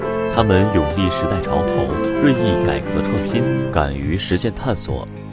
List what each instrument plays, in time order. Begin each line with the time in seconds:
0.00 double bass A3, trombone E4, viola A4, clarinet C5
0.47 double bass B3, trombone D4, clarinet D5
0.72 viola G4
0.94 trombone C4, double bass C4, clarinet E5
1.42 double bass G3, trombone B3, clarinet D5
1.64 viola F4
1.87 double bass A3, trombone C4, viola E4, clarinet C5
2.12 double bass G3, trombone E4
2.34 double bass F3, trombone A3, viola F4
2.81 trombone G3, double bass G3, viola D4, clarinet B4
3.28 double bass C3, viola E4, clarinet C5